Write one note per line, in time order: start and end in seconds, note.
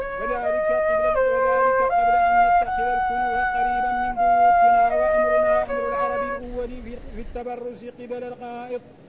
0.00 0.38 C#5
0.42 1.15 D#5
1.15 1.89 C5
1.89 2.64 F5
2.64 4.14 F#5
4.15 4.90 F5
4.90 5.65 D#5
5.67 6.42 C#5